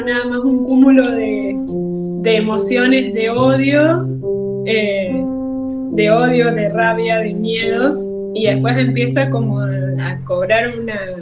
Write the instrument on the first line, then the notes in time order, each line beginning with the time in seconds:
tuba
0.00 B3
0.83 C4
1.67 F3
2.50 G3
3.37 C3
4.21 G3
5.08 C4
5.90 E3
6.72 F3
7.61 G3
8.44 C3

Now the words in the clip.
nada más un cúmulo de, de emociones de odio, eh, de odio, de rabia, de miedos, y después empieza como a, cobrar una,